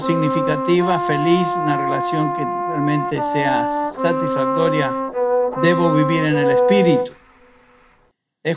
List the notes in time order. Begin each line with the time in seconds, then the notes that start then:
0.00 C4
0.78 F4
3.14 D4
3.94 C4
5.12 B3
5.54 C4
6.29 B3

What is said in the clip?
significativa, feliz, una relación que realmente sea satisfactoria, debo vivir en el espíritu. Es